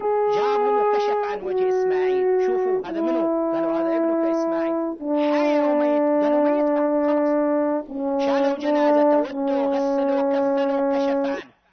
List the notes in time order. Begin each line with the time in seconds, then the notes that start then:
0.00 G#4
1.42 F#4
2.86 E4
4.99 D4
7.88 C#4
8.57 D4
9.26 C#4